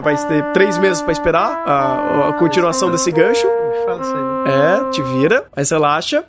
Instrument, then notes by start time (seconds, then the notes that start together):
trombone
0.03 D4
1.34 E4
1.78 D4
2.69 C4
3.11 A#3
3.97 C4